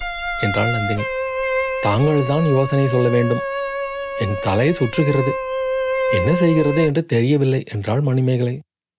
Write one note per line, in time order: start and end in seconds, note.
0.00 0.97 F5
0.97 1.95 C5
1.98 4.92 C#5
4.92 6.89 C5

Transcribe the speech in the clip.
என்றாள் நந்தினி. தாங்கள்தான் யோசனை சொல்ல வேண்டும். என் தலை சுற்றுகிறது. என்ன செய்கிறது என்று தெரியவில்லை என்றாள் மணிமேகலை.